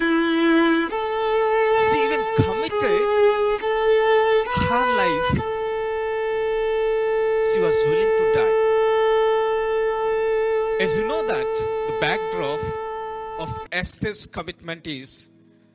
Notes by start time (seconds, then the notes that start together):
0.00 E4
0.90 A4
2.69 G#4
3.61 A4
4.45 B4
5.37 A4